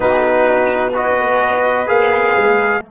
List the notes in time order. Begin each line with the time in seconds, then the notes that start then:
0.00 B3 D#4 F#4 B4
0.93 F#4 B4 D#5
1.86 A#3 G#4 F5
2.37 G#3